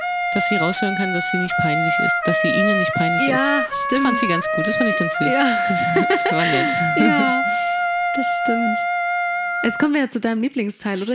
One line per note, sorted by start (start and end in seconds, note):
0.00 0.73 F5
0.75 1.48 F#5
1.49 2.22 F5
2.22 2.92 D#5
2.92 3.29 F5
3.31 3.67 D#5
3.69 4.41 C#5
4.41 5.14 D#5
5.14 9.89 F5